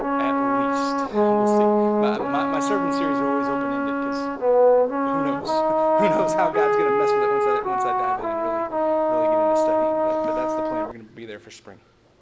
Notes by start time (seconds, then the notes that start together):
0.00 C#4
1.10 G#3
2.21 C#4
4.39 B3
4.88 C#4
5.46 D#4
6.53 G#4
7.64 F#4
8.22 E4
8.70 D#4